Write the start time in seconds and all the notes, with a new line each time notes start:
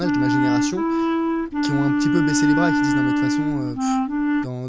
0.00 D4
0.73 E4
1.52 D4
3.74 C4
4.07 D4